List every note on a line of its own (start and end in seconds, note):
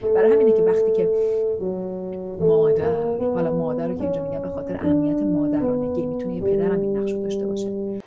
0.01 1.59 A3
1.59 2.39 F#3
2.39 2.79 A3
2.80 3.19 A#3
3.19 3.99 B3
3.99 4.79 C#4
4.83 5.60 D4
5.60 6.40 B3
6.41 8.00 G3